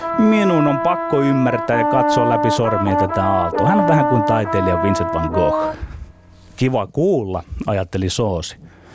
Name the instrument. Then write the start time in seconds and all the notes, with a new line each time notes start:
trombone
0.00 E4
1.71 D4
2.63 E4
2.88 D4
3.08 E4
3.54 D4
4.43 E4
5.31 D#4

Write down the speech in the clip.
minun on pakko ymmärtää ja katsoa läpi sormia tätä Aaltoa. Hän on vähän kuin taiteilija Vincent van Gogh. Kiva kuulla, ajatteli Soosi.